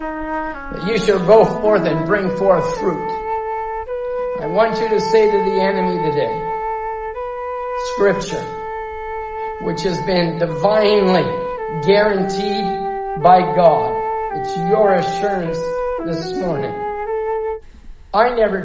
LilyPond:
\new Staff \with { instrumentName = "flute" } { \time 4/4 \tempo 4 = 109 dis'4 cis'4 b4 e'4 | b'4 a'2 b'4 | a'1~ | a'4 b'2 a'4~ |
a'2. b'4~ | b'4 a'4 g'2 | a'2 g'2 | b'4 e'8 fis'8 gis'4 a'4 | }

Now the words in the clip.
that you shall go forth and bring forth fruit. I want you to say to the enemy today, scripture, which has been divinely guaranteed by God. It's your assurance this morning. I never